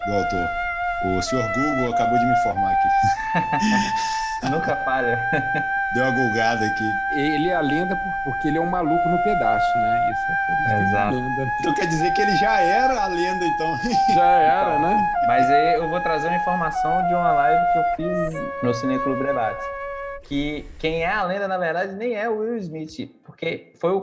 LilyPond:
\new Staff \with { instrumentName = "flute" } { \time 4/4 \tempo 4 = 95 f''2 e''4 f''4 | g''4 a''2 g''4~ | g''1~ | g''2 f''2 |
g''4. gis''4. g''4~ | g''8 gis''4. g''4 gis''4 | f''4 gis''4. fis''8 f''4~ | f''8 dis''8 cis''2. | }